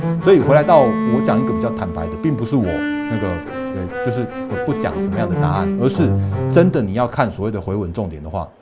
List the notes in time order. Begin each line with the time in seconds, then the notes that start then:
0.00 E3
0.21 F#3
0.43 D3
0.60 A3
2.65 D4
3.48 C4
3.90 B3
4.29 C4
4.52 B3
4.69 A3
4.93 G3
5.15 F3
5.33 D3
5.54 G3
5.95 G2
6.33 C3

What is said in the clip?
所以回来到我讲一个比较坦白的，并不是我那个呃，就是不不讲什么样的答案，而是。真的，你要看所谓的回稳重点的话，